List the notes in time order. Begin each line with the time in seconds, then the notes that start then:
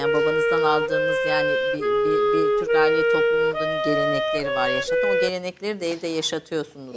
0.00 A#4
0.88 C5
1.79 G#4
2.65 A#4
3.53 D#5
4.42 C#5
4.86 B4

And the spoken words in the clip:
Yani babanızdan aldığınız yani bir, bir, bir Türk aile toplumunun gelenekleri var yaşatan. O gelenekleri de evde yaşatıyorsunuz.